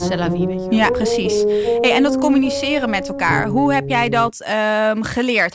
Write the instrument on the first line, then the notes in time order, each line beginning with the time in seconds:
tuba
0.00 F#3
0.23 F3
0.39 F#3
0.84 B3
1.01 A#3
1.23 G#3
1.64 A#3
2.05 C4
2.42 C#4
3.29 C#3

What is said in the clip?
C'est la vie, weet je wel. Ja, precies. Hey, en dat communiceren met elkaar, hoe heb jij dat ehm, geleerd?